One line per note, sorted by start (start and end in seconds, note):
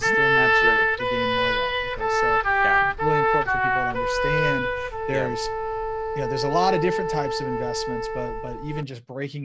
0.01 0.98 A4
0.98 1.96 B4
1.99 2.44 A4
2.44 2.92 G4
2.98 3.45 A4
3.45 3.93 F#4
3.93 4.91 B4
4.91 8.83 A4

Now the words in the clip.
still need to, Absolutely. to gain more wealth okay so Yeah. it's really important for people to understand there's you know there's a lot of different types of investments but but even just breaking